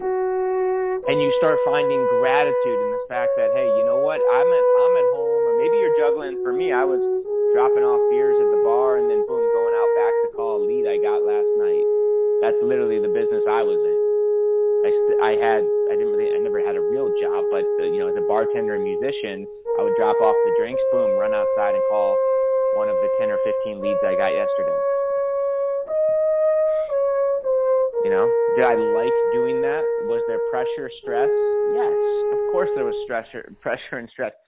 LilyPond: \new Staff \with { instrumentName = "horn" } { \time 4/4 \tempo 4 = 58 fis'4 b'2 cis''4 | b'4 ais'4 fis'4 gis'4~ | gis'4 ais'4 gis'2~ | gis'1~ |
gis'2. ais'4 | c''2. cis''4~ | cis''4 dis''4 cis''8 c''8 ais'4~ | ais'2 gis'2 | }